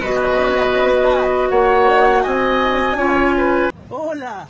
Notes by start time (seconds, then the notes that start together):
0.00 B3 F#4 B4 D#5
1.49 A#3 C#5 F#5
2.22 C4 D#5 G#5
2.95 C#4 F4 C#5
3.37 B4